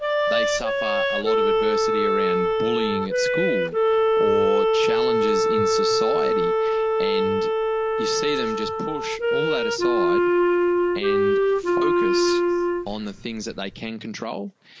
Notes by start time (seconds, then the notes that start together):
0.00 D5
0.63 C#5
1.24 A4
3.09 B4
3.71 A4
9.20 A#4
9.78 F4
11.00 G4
11.63 F4